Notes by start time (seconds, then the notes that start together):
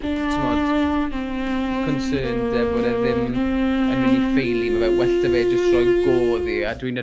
0.02 D4
1.11 C4
2.22 A#3
3.33 C4
4.42 F4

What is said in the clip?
ti'n modd, concerned e bod e ddim yn mynd i ffeili, mae fe well da fe jyst roi godd i, a dwi'n